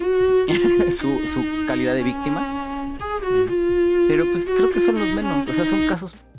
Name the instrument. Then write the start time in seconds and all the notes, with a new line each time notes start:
viola
0.00 F#4
0.47 F4
1.00 D#4
1.97 C#4
3.00 G#4
3.22 F#4
3.48 F4
4.46 F#4
4.73 F4
4.95 D#4
5.20 C#4
5.47 D#4